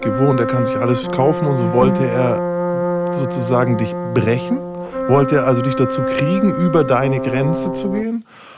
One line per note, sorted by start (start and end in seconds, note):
0.00 1.02 C4
1.02 4.90 F3
4.91 6.98 C4
6.99 8.02 C3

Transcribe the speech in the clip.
gewohnt, er kann sich alles kaufen und so, Mhm. wollte er sozusagen dich brechen? Wollte er also dich dazu kriegen, über deine Grenze zu gehen?